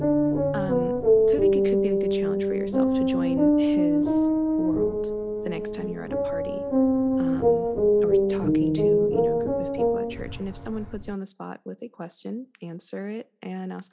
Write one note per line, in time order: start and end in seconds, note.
0.00 0.34 D4
0.35 0.68 C#4
0.68 1.02 B3
1.03 1.36 A3
1.37 2.72 G3
2.72 3.37 C4
3.37 4.04 D4
4.05 4.73 D#4
4.74 6.09 G#3
6.09 6.70 C#4
6.70 7.38 C4
7.42 7.75 A#3
7.76 8.08 G#3
8.08 8.41 G3
8.43 8.77 D#3
8.77 9.10 G#3
9.13 9.46 A#3
9.46 9.78 C#4
9.78 10.11 A#3